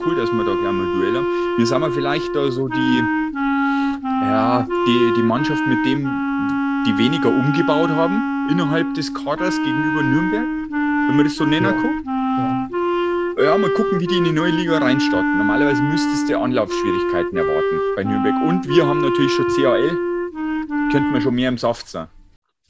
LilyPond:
\new Staff \with { instrumentName = "clarinet" } { \time 4/4 \tempo 4 = 90 f'1 | dis'4 cis'4 c'4 f'4 | dis'4 cis'2.~ | cis'2 dis'2 |
d'4 dis'4 c'4 f'4 | g'4 f'8 dis'8 d'2~ | d'4 f'4 g'4 c'4 | f'2~ f'8 dis'8 d'4 | }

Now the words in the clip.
cool, dass wir da gleich mal ein Duell haben. Wir sind wir vielleicht da so die, ja, die, die Mannschaft mit dem, die weniger umgebaut haben innerhalb des Kaders gegenüber Nürnberg, wenn man das so nennen Ja. kann. Ja. Ja, mal gucken, wie die in die neue Liga reinstarten. Normalerweise müsstest du Anlaufschwierigkeiten erwarten bei Nürnberg. Und wir haben natürlich schon CAL. Könnte man schon mehr im Saft sein.